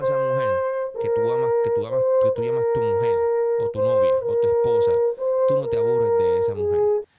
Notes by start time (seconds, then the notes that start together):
0.00 C5
0.94 A#4
1.89 C5
2.35 A#4
3.74 C5
4.21 A#4
5.17 C5
5.62 A#4
6.55 G#4